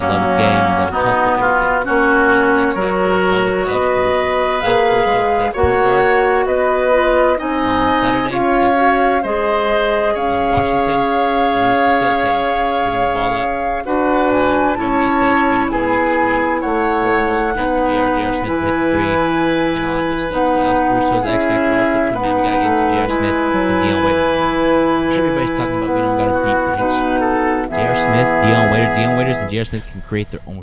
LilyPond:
<<
  \new Staff \with { instrumentName = "flute" } { \time 4/4 \tempo 4 = 65 fis'2 cis''2 | dis''4 f''4 fis''4 dis''4 | gis''4 f''4 dis''4 f''4~ | f''2. fis''8 gis''8 |
a''4 gis''4 fis''2 | gis''2 fis''4 e''4 | fis''4 gis''2. | fis''2 e''2 | }
  \new Staff \with { instrumentName = "oboe" } { \time 4/4 cis'4 dis'8 f'8 fis'4 ais'4 | b'2 cis''4 b'4 | dis''4 cis''4 c''4 cis''4~ | cis''2. b'4 |
cis''4 gis'4 cis''4 b'4~ | b'2. gis'4 | b'1~ | b'8 fis'8 b'8 a'8 gis'2 | }
  \new Staff \with { instrumentName = "clarinet" } { \time 4/4 ais4 b4 cis'4 fis'4~ | fis'4 gis'4 fis'4. f'8 | dis'4 f'8 fis'8 gis'2~ | gis'2. fis'4 |
e'2. dis'4 | e'2 dis'4 e'4 | dis'4 e'2.~ | e'4 dis'4 b2 | }
  \new Staff \with { instrumentName = "bassoon" } { \time 4/4 fis4 b4 ais4 fis4 | b4 ais8 gis8 ais4 b4 | c'4 cis'4 gis4 cis'4~ | cis'2. d'4 |
cis'4 b4 a4 b4 | e2 b4 cis'4 | b8 a8 gis8 fis8 e2 | b4 b,4 e2 | }
>>